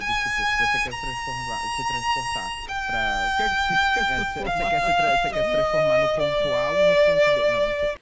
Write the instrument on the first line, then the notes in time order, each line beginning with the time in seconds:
violin
0.00 G#5
0.91 A#5
2.68 G5
4.46 F5
5.32 D#5
6.19 D5